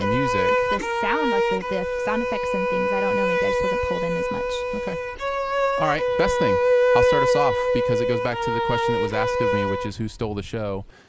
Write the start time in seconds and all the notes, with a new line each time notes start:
0.00 B4
0.81 A#4
1.60 B4
5.19 C#5
5.97 B4
8.31 A#4
9.11 B4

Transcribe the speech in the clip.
good. music. The sound, like the, the sound effects and things, I don't know. Maybe I just wasn't pulled in as much. Okay. All right. Best thing. I'll start us off because it goes back to the question that was asked of me, which is who stole the show.